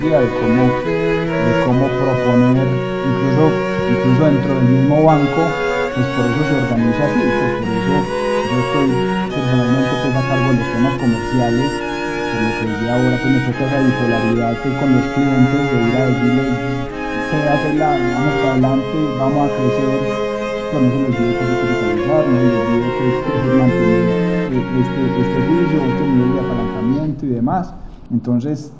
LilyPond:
<<
  \new Staff \with { instrumentName = "violin" } { \time 4/4 \tempo 4 = 71 b'4. cis''8 dis''4 cis''4~ | cis''2 f''4 fis''4 | gis''4 ais''2 gis''4~ | gis''4 ais''4 gis''4 fis''4 |
gis''4 f''2. | gis''4 f''4 dis''2~ | dis''4 f''4 cis''4 c''4~ | c''4 ais'2. | }
  \new Staff \with { instrumentName = "violin" } { \time 4/4 fis'4 gis'8 ais'8 b'4 ais'4~ | ais'2 cis''2 | b'4 ais'8 b'8 cis''8 ais'8 dis''4 | cis''8 b'8 ais'2. |
gis'1~ | gis'4. ais'8 c''2~ | c''2~ c''8 ais'4 a'16 g'16 | a'4 ais'2 fis'4 | }
  \new Staff \with { instrumentName = "viola" } { \time 4/4 dis'4 e'4 fis'2~ | fis'2 gis'4 cis'4 | dis'8 f'8 fis'2. | f'2. dis'4~ |
dis'4 cis'2. | dis'4 f'8 g'8 gis'2~ | gis'4 f'2 fis'8 c'8 | f'8 dis'8 cis'2. | }
  \new Staff \with { instrumentName = "cello" } { \time 4/4 b4 e4 b,4 fis4~ | fis2 cis'8 b8 ais4 | gis4 fis8 gis8 ais8 fis8 b4 | cis'4 d'2 dis'4 |
c'4 cis'4 cis4 cis'4 | c'4 cis'4 gis2~ | gis4 a4 ais4 dis4 | f4 fis2. | }
>>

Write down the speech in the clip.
día de cómo, de cómo proponer, incluso, incluso dentro del mismo banco, pues por eso se organiza así, pues por eso yo estoy personalmente pues a cargo de los temas comerciales, por lo que decía ahora, pues me toca esa bipolaridad pues con los clientes de ir a decirles, créasela, vamos para adelante, vamos a crecer, pero no se le olvide que hay que capitalizar, no se le olvide que hay que mantener eh, este, este juicio, estos niveles de apalancamiento y demás. Entonces,